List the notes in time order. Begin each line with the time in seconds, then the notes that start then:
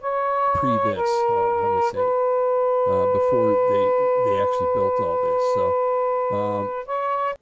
0.00 C#5
0.94 A#4
1.94 B4
6.85 C#5